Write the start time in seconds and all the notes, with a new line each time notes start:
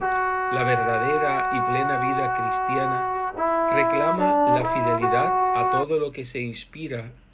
0.00 F#4
3.37 E4
4.18 D4
4.62 E4
5.01 F#4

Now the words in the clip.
La verdadera y plena vida cristiana reclama la fidelidad a todo lo que se inspira